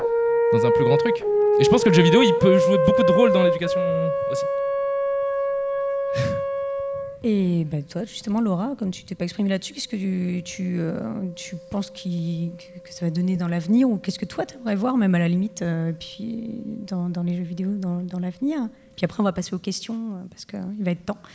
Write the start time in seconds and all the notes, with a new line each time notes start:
0.00 A#4
1.21 G#4
1.79 A#4
2.39 C5
3.62 C#5
7.21 C5